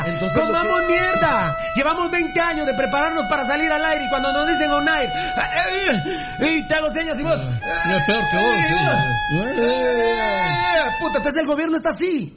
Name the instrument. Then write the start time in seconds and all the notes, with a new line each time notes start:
violin
0.00 E5
1.85 F#5
7.60 G#5
9.44 A5